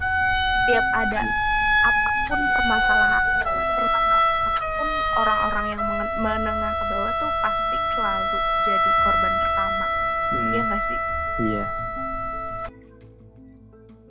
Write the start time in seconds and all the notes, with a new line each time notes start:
0.00 F#5
1.15 G#5
2.30 F#5
3.45 E5
4.60 D#5
5.76 E5